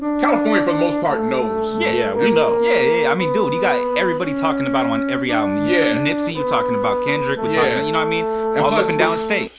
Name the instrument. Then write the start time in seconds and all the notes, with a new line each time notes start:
bassoon
0.00 D4
1.08 A3
2.13 A#3
3.17 B3
4.20 C#4
5.27 D4
6.34 B3
7.35 A3